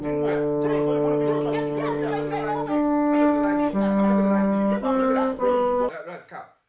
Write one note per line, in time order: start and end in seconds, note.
0.00 2.67 D3
2.67 3.72 D4
3.72 4.79 G3
4.81 5.34 C4
5.38 5.89 B3